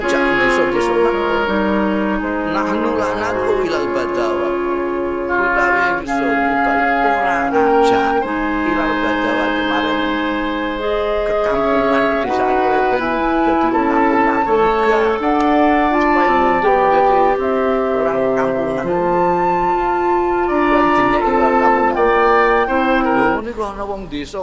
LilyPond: <<
  \new Staff \with { instrumentName = "flute" } { \time 4/4 \tempo 4 = 82 cis''2. c''4~ | c''4 cis''2.~ | cis''16 f''2 g''4 gis''8.~ | gis''2~ gis''8. dis''4 e''16~ |
e''8. fis''4 gis''4 a''4~ a''16~ | a''8. fis''4 a''4 g''4 e''16~ | e''4.~ e''16 a''2~ a''16 | ais''4 a''4 g''2 | }
  \new Staff \with { instrumentName = "oboe" } { \time 4/4 gis'4 ais'2 gis'4~ | gis'2.~ gis'16 f'8.~ | f'16 gis'2 ais'4 c''8.~ | c''2.~ c''8. cis''16~ |
cis''8. b'2 a'4 cis''16~ | cis''8. d''2. c''16~ | c''1 | d''4 a'4 d''4 c''8 ais'8 | }
  \new Staff \with { instrumentName = "clarinet" } { \time 4/4 f'2 dis'2~ | dis'8 fis'8 f'2.~ | f'16 cis'2. dis'8.~ | dis'2~ dis'8. gis'4~ gis'16~ |
gis'8. fis'4 e'2 a'16~ | a'4.~ a'16 f'4 g'4~ g'16~ | g'4.~ g'16 f'2~ f'16~ | f'2. e'4 | }
  \new Staff \with { instrumentName = "bassoon" } { \time 4/4 cis'8 c'8 ais8 gis8 g4 gis4 | gis,4 cis2.~ | cis4~ cis16 cis'4 ais4 gis8.~ | gis2.~ gis8. cis'16~ |
cis'8. dis'4 e'4 cis'4 a16~ | a8. d'4. c'8 b4 c'16~ | c'8. c4 f4~ f16 f'4 | d'4 c'4 ais4 c'4 | }
>>